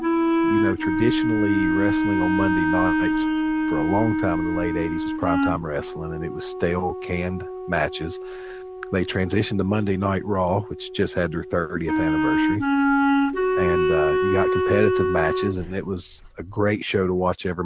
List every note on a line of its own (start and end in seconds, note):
0.00 0.74 E4
0.77 5.21 D#4
5.21 5.53 C#4
5.53 11.82 F#4
11.85 12.57 D#4
12.57 13.32 C#4
13.33 15.55 F#4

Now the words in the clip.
you know, traditionally wrestling on Monday nights for a long time in the late 80s was primetime wrestling, and it was stale, canned matches. They transitioned to Monday Night Raw, which just had their 30th anniversary and uh, you got competitive matches, and it was a great show to watch every